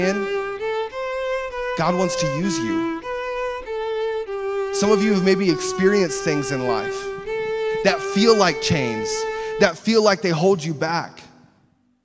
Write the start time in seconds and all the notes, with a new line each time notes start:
0.00 G4
0.59 A4
0.91 C5
1.50 B4
1.82 C5
2.42 E4
3.02 B4
3.65 A4
4.26 G4
5.46 F#4
6.07 G4
7.25 A4
7.86 G4
8.48 A4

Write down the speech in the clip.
in, God wants to use you? Some of you have maybe experienced things in life that feel like chains, that feel like they hold you back,